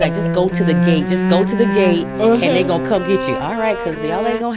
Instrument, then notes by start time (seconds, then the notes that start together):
cello
0.00 E3
0.51 F3
1.00 F#3
1.47 G3
1.97 C3
2.96 C4
3.43 A#3
3.94 A3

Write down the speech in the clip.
like, just go to the gate. Just go to the gate, Uh-huh. and they gonna come get you. All right, because y'all ain't gonna